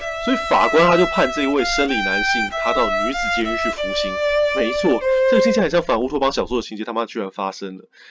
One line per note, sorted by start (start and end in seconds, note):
0.00 1.56 E5
1.57 1.88 F5
1.88 2.50 G5
2.51 3.12 E5
3.12 3.43 F5
3.44 3.75 E5
3.76 5.00 D5
5.00 5.63 C5